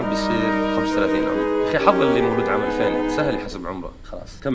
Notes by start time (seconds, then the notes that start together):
0.00 G3 D#4 A#4 D#5
0.89 G#3 B4
1.33 G#4
1.75 D#3 C#4 G4 A#4
2.16 B3 G#4
2.62 G#2 D#4